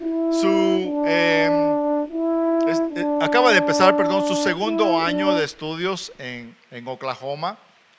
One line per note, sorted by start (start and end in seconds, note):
0.00 0.82 E4
0.82 2.09 D4
2.09 2.89 E4
2.89 4.58 D4
4.61 5.04 E4
5.05 5.47 D4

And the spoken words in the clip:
su... Em, eh, acaba de empezar, perdón, su segundo año de estudios en, en Oklahoma